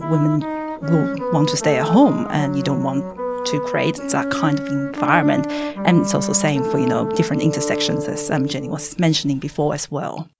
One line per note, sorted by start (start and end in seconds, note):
0.00 0.39 E4
0.39 0.79 D#4
0.81 1.17 C#4
1.17 1.57 B3
1.59 1.99 A3
1.99 2.36 G#3
2.36 3.15 F#3
3.15 3.94 B3
3.96 4.94 C#4
4.94 5.73 D4
5.75 6.52 G3
6.52 7.28 A3
7.28 8.86 D3